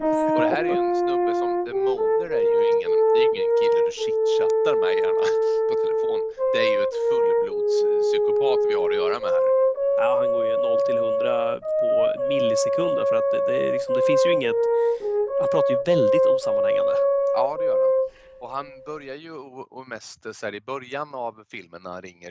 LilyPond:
\new Staff \with { instrumentName = "horn" } { \time 4/4 \tempo 4 = 106 dis'4 f'2 g'8 a'8 | ais'4 a'4 ais'4 a'4~ | a'2.~ a'16 c''8.~ | c''16 ais'4 gis'2~ gis'8.~ |
gis'16 c''4 cis''2~ cis''8.~ | cis''8 dis''4 cis''2~ cis''8~ | cis''8 c''4 ais'4 gis'8 cis''4 | c''4 cis''2 c''4 | }